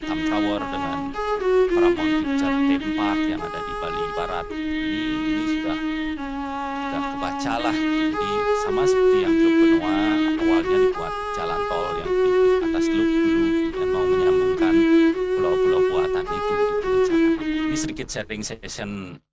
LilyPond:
\new Staff \with { instrumentName = "viola" } { \time 4/4 \tempo 4 = 107 dis'4 cis'4 gis'8 fis'8 f'8 dis'8 | cis'4 dis'4 gis'2 | dis'2. cis'4~ | cis'4. dis'4 gis'4 fis'8~ |
fis'8 e'4 dis'4 e'8 fis'8 gis'8~ | gis'4. fis'4 e'4.~ | e'8 fis'4. e'4 fis'4~ | fis'4 gis'4 fis'8 e'8 dis'4 | }